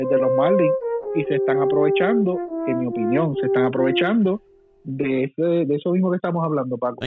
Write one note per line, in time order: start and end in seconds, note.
0.00 0.81 C5
0.81 1.02 A#4
1.03 1.24 G#4
1.24 2.28 G4
2.29 2.48 F4
2.48 2.88 E4
2.88 3.30 F4
3.32 3.74 G4
3.75 4.17 F4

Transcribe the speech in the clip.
El de los Marlins, y se están aprovechando, en mi opinión, se están aprovechando de, ese, de eso mismo que estamos hablando, Paco.